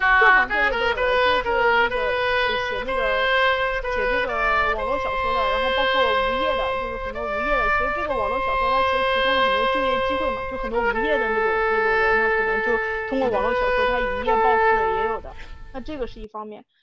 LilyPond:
\new Staff \with { instrumentName = "oboe" } { \time 4/4 \tempo 4 = 126 fis'4 gis'8 ais'8 b'4 ais'4 | b'2 c''2 | b'4 d''4 c''2~ | c''2. d''4~ |
d''4 c''2.~ | c''2~ c''8 ais'8 a'4~ | a'1 | b'2 a'2 | }